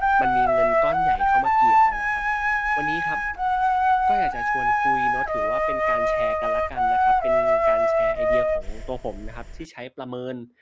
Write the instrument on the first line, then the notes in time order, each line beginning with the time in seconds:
flute
0.00 G5
0.22 F#5
0.46 E5
0.92 F#5
1.18 G5
1.43 A5
1.91 G#5
3.36 F#5
4.32 G#5
5.26 D#5
6.74 F#5
7.20 E5
8.15 D#5